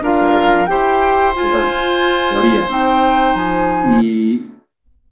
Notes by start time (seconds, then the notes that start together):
0.00 D4 F4 A#4 F5
0.66 E4 G4 C5 G5
1.34 F4 G#5
2.68 C4 D#4 G5
3.34 F3 G#5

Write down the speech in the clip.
Que te hablan de esas teorías. Y,